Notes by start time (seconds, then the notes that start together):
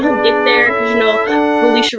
0.00 B3 D4 G#4 D5
0.65 C#4 E4 A4 E5
1.26 D4 F#5